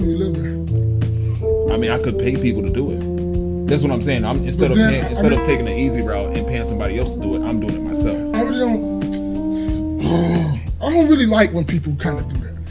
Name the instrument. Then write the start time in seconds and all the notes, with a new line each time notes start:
tuba
0.00 E3
0.68 A2
1.41 A3
2.10 G3
2.84 F3
5.01 A#3
7.19 D#4
7.89 D4
9.34 D#4